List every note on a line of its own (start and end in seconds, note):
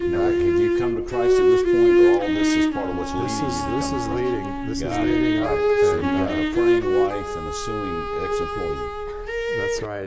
0.00 1.08 F4
1.10 1.64 F#4
1.64 2.19 F4
2.21 2.71 D#4
2.71 4.89 C#4
4.90 5.45 D#4
5.45 5.99 G#4
6.00 6.27 C#4
6.29 6.54 D#4
6.54 6.81 F4
6.81 7.09 F#4
7.10 9.27 G#4
9.27 9.82 A#4